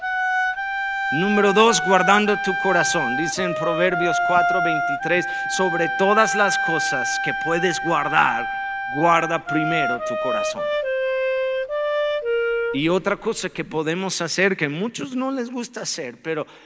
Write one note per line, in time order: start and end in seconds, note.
0.00 0.54 F#5
0.54 1.65 G5
1.66 2.22 F#5
2.23 3.35 G5
3.35 3.89 D#5
3.89 4.98 F5
4.98 9.43 G5
9.45 9.98 F5
9.98 10.53 D#5
10.55 10.83 D5
10.83 11.66 C5
11.68 12.22 D5
12.22 12.77 A#4